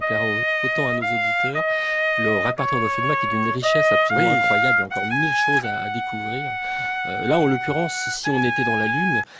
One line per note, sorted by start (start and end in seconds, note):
0.00 1.01 D#5
1.01 1.52 F5
1.54 2.56 D#5
2.57 3.59 C#5
3.62 4.09 D#5
4.09 4.86 F5
4.90 5.10 F#5
5.10 5.61 G#5
5.63 8.19 F#5
8.23 9.24 G#5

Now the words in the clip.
plaira autant à nos auditeurs. Le répertoire d'Offenbach est d'une richesse absolument incroyable, il y a encore mille choses à, découvrir. Euh, là en l'occurrence, si on était dans la Lune,